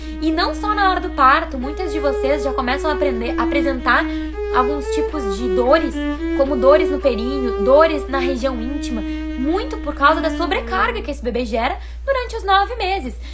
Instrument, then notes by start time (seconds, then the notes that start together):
viola
0.00 D#4
1.61 G#4
2.69 F#4
3.24 E4
3.78 D#4
4.33 G#4
4.83 A4
5.12 G4
5.38 F#4
5.66 E4
5.92 D4
6.18 E4
6.46 F#4
7.01 G4
8.10 F4
8.40 D#4
9.99 D4
10.53 A#3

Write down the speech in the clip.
E não só na hora do parto, muitas de vocês já começam a aprender a apresentar alguns tipos de dores como dores no períneo, dores na região íntima, muito por causa da sobrecarga que esse bebê gera durante os nove meses.